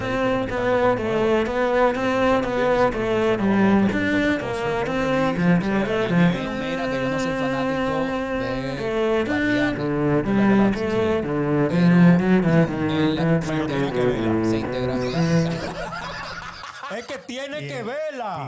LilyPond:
\new Staff \with { instrumentName = "cello" } { \time 4/4 \tempo 4 = 123 c'4 b4 a4 b4 | c'4 b4 a4 g4 | d'4 ais4 c'4 f8 g8 | a8 f8 c'2.~ |
c'2 a4 d'4 | d4 g4 a4 d4 | f4 fis8 e8 dis4 e8 dis8 | cis8 b,8 a,4 b,4 e4 | }